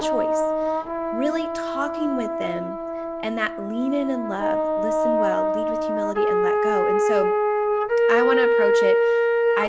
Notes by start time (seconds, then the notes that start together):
0.00 D#4
0.85 E4
4.38 D#4
6.14 G#4
7.89 A#4